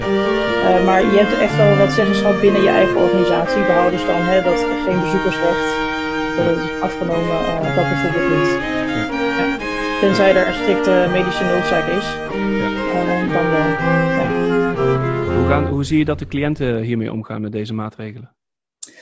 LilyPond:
<<
  \new Staff \with { instrumentName = "violin" } { \time 4/4 \tempo 4 = 122 d''4. dis''8 f''2 | dis''2 d''4 c''4 | f''2 g''2~ | g''2~ g''8 dis''4 f''8~ |
f''8 cis''4 dis''8 f''8 g''4 gis''8~ | gis''8 f''4. dis''2~ | dis''4 ais'4 c''4 ais'4 | c''4 gis'4 g'8 f'4. | }
  \new Staff \with { instrumentName = "oboe" } { \time 4/4 ais'2 c''4 d''4~ | d''4 c''4 ais'4 g'4 | c''4 ais'2.~ | ais'2~ ais'8 c''4 gis'8~ |
gis'2~ gis'8 ais'4 c''8~ | c''4. ais'4 g'4.~ | g'4 ais'4. gis'8 g'4~ | g'4. f'8 e'4 c'4 | }
  \new Staff \with { instrumentName = "viola" } { \time 4/4 g'4 f'4. dis'8 d'8 c'8 | ais4 f'2 dis'4~ | dis'4 d'4 dis'2~ | dis'2.~ dis'8 cis'8~ |
cis'8 f'4 dis'4 cis'4 dis'8~ | dis'4. d'4 ais4.~ | ais4 dis'2~ dis'8 d'8 | c'2 ais8 gis4. | }
  \new Staff \with { instrumentName = "double bass" } { \time 4/4 g8 a8 ais4 a4 d4 | g4 a4 ais4 c'8 ais8 | gis4 ais4 dis2~ | dis2~ dis8 gis4 cis8~ |
cis8 cis'4 c'4 ais4 gis8~ | gis4. ais4 dis4.~ | dis4 g4 gis4 dis4 | e4 f4 c4 f,4 | }
>>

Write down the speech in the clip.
Snap ik. Uh, maar je hebt echt wel wat zeggenschap binnen je eigen organisatie. Behoudens dan hè, dat geen bezoekersrecht, dat Ja. het is afgenomen, dat bijvoorbeeld niet. Ja. Ja. Tenzij er een strikte medische noodzaak is, Ja. uh, dan wel. Hoe, gaan, hoe zie je dat de cliënten hiermee omgaan met deze maatregelen?